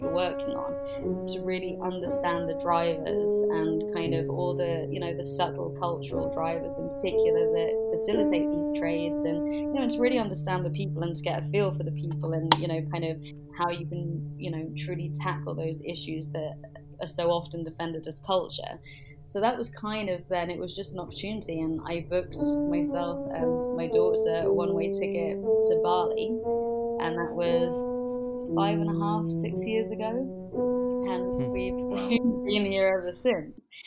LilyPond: \new Staff \with { instrumentName = "tuba" } { \time 4/4 \tempo 4 = 59 cis'4 fis4 cis'4 gis4 | cis2 cis'4 a4 | d'2 d2~ | d1~ |
d1~ | d2 d'8 cis'8 b8 a8 | g4 a4 ais4 b4 | e4 fis4 b2 | }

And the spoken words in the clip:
you're working on to really understand the drivers and kind of all the you know the subtle cultural drivers in particular that facilitate these trades and you know to really understand the people and to get a feel for the people and you know kind of how you can you know truly tackle those issues that are so often defended as culture so that was kind of then it was just an opportunity and i booked myself and my daughter a one way ticket to bali and that was five and a half six years ago and Hmm. we've, Wow. we've been here ever since.